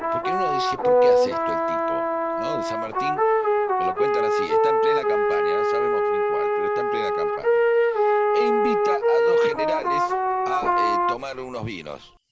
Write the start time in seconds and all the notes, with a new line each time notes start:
0.00 E4
0.23 F#4
0.82 B3
1.30 E4
2.94 F#4
3.17 A4
3.42 G#4
3.68 F#4
3.96 G#4
4.49 A4
5.02 G#4
7.43 A#4
7.95 G#4
9.00 A#4
9.56 D#4
9.83 F4
10.09 F#4
10.64 F4